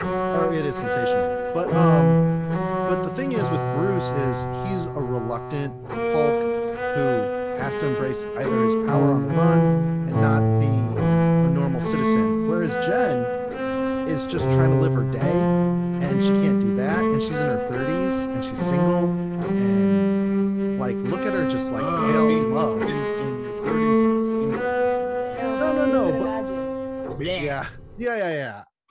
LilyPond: \new Staff \with { instrumentName = "double bass" } { \time 4/4 \tempo 4 = 71 fis4 b4 e4 fis4 | b,2. ais4 | b4 gis4 a8 cis8 e4 | a,4 e4 a4 b4 |
c'4 c4 f4 g4 | a8 b8 c'4 f4 g4~ | g4 c'4 a4 gis4 | a4 b4 c'2 | }